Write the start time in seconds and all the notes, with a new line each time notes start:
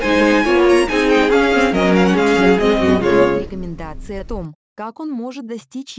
0.00 G#3 D#4 C5 G#5
0.44 A#3 F4 C#5
0.69 A#5
0.87 C4 D#4 G#4 G#5
1.09 G5
1.30 C#4 F5
1.53 C4
1.72 F#3 C#4 A#4 D#5
1.95 F5
2.05 F#5
2.13 G#3 G#4 F5
2.37 F#3
2.59 G#3 C4 D#5
2.80 F#2 F#4
2.98 C#3 G#3 F4 C#5